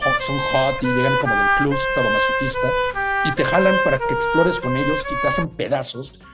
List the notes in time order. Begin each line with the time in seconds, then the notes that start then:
0.01 D5
0.19 C5
0.83 B4
1.24 G4
1.70 C5
2.53 B4
2.94 G4
3.37 C5
3.99 A#4
4.61 C5
5.03 C#5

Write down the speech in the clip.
son hot y llegan como del club sadomasoquista, y te jalan para que explores con ellos y te hacen pedazos.